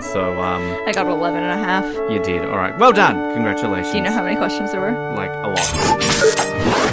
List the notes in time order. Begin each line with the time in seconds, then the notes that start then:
0.00 C#4 E4 A4 E5
0.97 D4 F#5
1.92 A3 C#4 E5
2.86 D4 F#5
4.78 D3
5.74 G3 A#4 D5
6.21 D#5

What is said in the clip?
So, um, I got 11 and a half. you did all right. Well done. Congratulations. Do you know how many questions there were? like a lot.